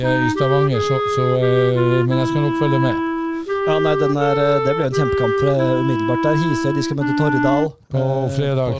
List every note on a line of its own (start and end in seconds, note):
0.02 0.35 D#4
0.35 0.70 G4
0.71 1.39 G#4
1.39 1.73 G4
1.73 2.08 F4
2.08 3.45 E4
3.45 4.15 G4
4.17 4.86 A4
4.91 5.56 G4
5.56 6.96 E4
6.97 7.66 D4